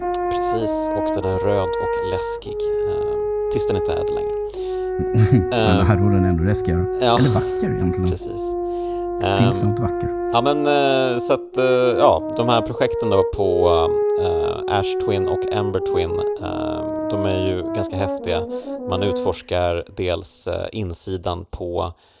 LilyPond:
\new Staff \with { instrumentName = "horn" } { \time 4/4 \tempo 4 = 99 f'4 dis'4 ais'2 | gis'2.~ gis'8 fis'8~ | fis'4. f'4 fis'4.~ | fis'4. f'2~ f'8~ |
f'2. fis'8 f'8 | dis'4 ais'4 gis'2 | fis'2 g'8 gis'8 dis'4~ | dis'4 e'8 cis'8 ais8 b16 cis'16 b4 | }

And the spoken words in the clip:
Precis, och den är röd och läskig. ehm, tills den inte är det längre. Men Ehm, här är den ännu läskigare. ja. Eller vacker egentligen. Precis. Ehm, Stillsamt vacker. Ja men eh, så att, eh, ja, de här projekten då på Ash Twin och Amber Twin, de är ju ganska häftiga. Man utforskar dels eh, insidan på